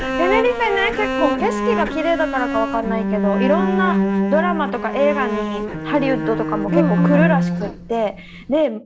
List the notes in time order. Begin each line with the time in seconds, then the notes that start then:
0.00 C4
0.45 A#3
0.96 C4
1.39 G#3
1.89 C#4
2.83 G3
4.72 G#3
5.73 D#3
6.67 F3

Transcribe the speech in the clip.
テネリフェね結うん。構景色が綺麗だからかわかんないけど、いろんなドラマとか映画にハリウッドとかも結構来るらしくって、で